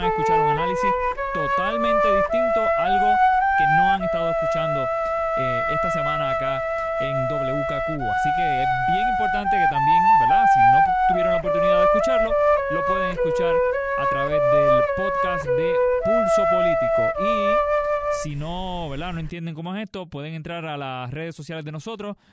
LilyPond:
\new Staff \with { instrumentName = "flute" } { \time 4/4 \tempo 4 = 105 a'4 b'4 cis''4 d''4 | e''4 fis''4 g''4 e''4~ | e''1~ | e''2 fis''2~ |
fis''8 g''8 a''4 g''4 fis''8 e''8 | d''4 e''8 d''8 cis''4 b'4 | cis''4 d''4 cis''4 b'4 | e''2 d''2 | }